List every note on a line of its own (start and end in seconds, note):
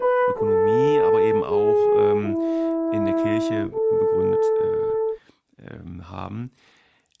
0.00 0.36 B4
0.36 1.47 A4
1.47 2.21 G#4
2.23 3.71 E4
3.72 5.18 A4